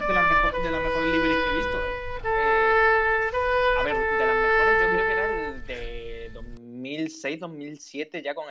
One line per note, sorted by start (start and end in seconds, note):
0.00 0.53 D5
0.53 2.19 B4
2.23 3.32 A4
3.32 3.88 B4
3.88 5.55 A4